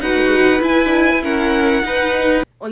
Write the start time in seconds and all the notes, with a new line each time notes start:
0.00 D#4 F#4 B4 F#5
0.60 E4 G#5
1.22 C#4 A#4 F#5
1.82 D#4 B4